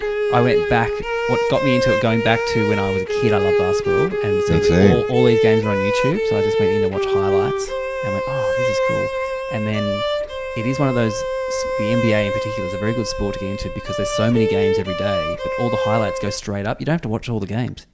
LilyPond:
\new Staff \with { instrumentName = "violin" } { \time 4/4 \tempo 4 = 117 gis'2 ais'4 c''4 | ais'2 gis'4. g'8 | gis'2 a'4 b'4 | a'4. g'4. c''4~ |
c''2. d''4 | c''1~ | c''2. d''4 | a'4 d''4 c''2 | }